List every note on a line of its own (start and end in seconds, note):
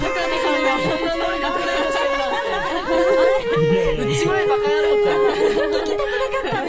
0.00 1.10 C5
1.12 2.82 C#5
2.85 3.41 C5
3.41 3.97 A#4
3.97 6.49 G#4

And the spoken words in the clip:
高野さんがそんなノリでトレードしてるなんいやいやて一枚バカ野郎って